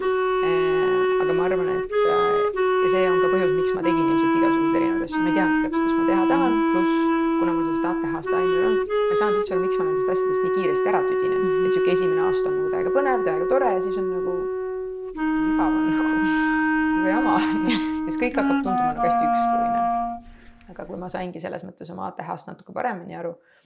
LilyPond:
\new Staff \with { instrumentName = "clarinet" } { \time 4/4 \tempo 4 = 95 fis'2. gis'4 | fis'2 e'2 | dis'4 e'2.~ | e'4 fis'4 gis'4 fis'4~ |
fis'1~ | fis'1 | dis'1~ | dis'4 cis'8 b8 ais2 | }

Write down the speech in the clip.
Ehm, aga ma arvan, et ja see on ka põhjus, miks ma tegin ilmselt igasuguseid erinevaid asju, ma ei teadnud täpselt, mis ma teha tahan, pluss kuna mul sellest ATH-st aimu ei olnud, ma ei saanud üldse aru, miks ma nendest asjadest nii kiiresti ära tüdinen mm. -hmm. et sihuke esimene aasta on nagu täiega põnev, täiega tore ja siis on nagu igav on nagu juba jama ja siis kõik hakkab tunduma nagu hästi üksluine. aga kui ma saingi selles mõttes oma ATH-st natuke paremini aru,